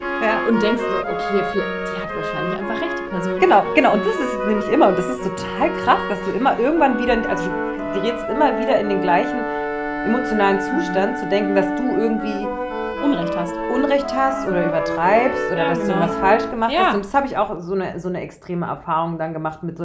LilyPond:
<<
  \new Staff \with { instrumentName = "flute" } { \time 4/4 \tempo 4 = 116 cis''4. dis''8 f''4 dis''4~ | dis''4 cis''2. | dis''2 cis''2~ | cis''4 b'2 e''4~ |
e''4 fis''2.~ | fis''1~ | fis''4 e''8 d''8 cis''4 e''4 | d''4 cis''8 b'4. a'4 | }
  \new Staff \with { instrumentName = "oboe" } { \time 4/4 gis'4 ais'8 c''8 cis''2 | c''4 gis'4 ais'8 b'8 cis''4~ | cis''8 b'16 ais'16 b'4 ais'2~ | ais'4 fis'2 b'4 |
a'1~ | a'1 | b'2 a'4 e'4 | fis'8 gis'8 a'4. gis'8 e'4 | }
  \new Staff \with { instrumentName = "clarinet" } { \time 4/4 f'4. fis'8 gis'4 ais'4 | gis'8 fis'8 f'4 fis'2~ | fis'1~ | fis'4 d'2. |
cis'4 d'2.~ | d'1~ | d'4 e'2 b8 cis'8 | d'8 e'8 fis'4 e'8. d'16 cis'4 | }
  \new Staff \with { instrumentName = "bassoon" } { \time 4/4 cis'8 c'8 ais4 gis4 fis4 | gis4 cis4 fis8 gis8 ais8 fis8 | b4 b,4 fis2~ | fis4 b,4 b8 a8 gis4 |
a4 d2.~ | d2 d'4. cis'8 | b8 a8 gis4 a4 gis4 | fis8 e8 d4 e4 a,4 | }
>>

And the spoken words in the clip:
ja. Und denkst so, okay, die hat wahrscheinlich einfach recht, die Person. Genau, genau. Und das ist nämlich immer, und das ist total krass, dass du immer irgendwann wieder, also du gerätst immer wieder in den gleichen emotionalen Zustand, mhm. zu denken, dass du irgendwie Unrecht hast. Unrecht hast oder übertreibst oder ja, dass genau. du irgendwas falsch gemacht ja. hast. Und das habe ich auch so eine, so eine extreme Erfahrung dann gemacht mit so